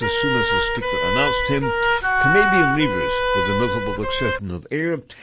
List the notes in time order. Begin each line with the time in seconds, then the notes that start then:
0.01 A#4
0.80 B4
1.61 A#4
2.01 F#4
2.78 B4
4.02 C5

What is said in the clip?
as soon as the speaker announced him, Canadian leaders, with the notable exception of Eyre,